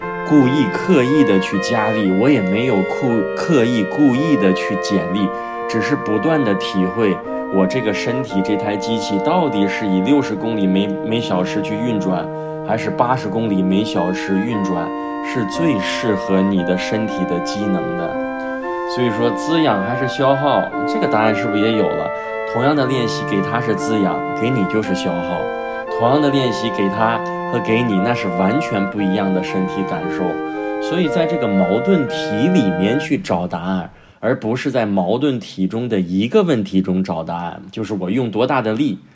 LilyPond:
<<
  \new Staff \with { instrumentName = "trumpet" } { \time 4/4 \tempo 4 = 58 c''4 cis''8 dis''8 f''4 dis''4~ | dis''4 d''2 dis''4 | f''2 g''2~ | g''4. gis''8 ais''2 |
g''2 a''4 g''4 | f''4 e''4 d''4 f''4 | g''4 a''2 f''4 | g''2 f''4 g''4 | }
  \new Staff \with { instrumentName = "horn" } { \time 4/4 a'4 ais'8 c''8 cis''2 | c''4 ais'2~ ais'8 a'8 | ais'1~ | ais'2. d''4 |
c''2. d''8 e''8 | a'8 d''4 cis''8 a'2 | c''2. d''4 | ais'4. c''8 d''4 dis''4 | }
  \new Staff \with { instrumentName = "trombone" } { \time 4/4 f'2 ais'2 | f'2. dis'4 | d'2 dis'2~ | dis'2 f'2 |
dis'8 f'8 g'8 e'8 f'4. e'8 | f'8 g'8 a'4 f'2 | e'4 f'2. | dis'8 f'8 g'8 gis'8 ais'2 | }
  \new Staff \with { instrumentName = "tuba" } { \time 4/4 f4 ais4. gis8 g4 | a4 ais2 c'4 | ais2 dis2~ | dis4 dis'4 d'4 c'8 ais8 |
c'8 d'8 e'8 c'8 f'8 d'8 b8 cis'8 | d'4 a4 d4 d'4 | c'8 ais8 a8 g8 f4 ais4 | dis4 dis'4 ais4 dis4 | }
>>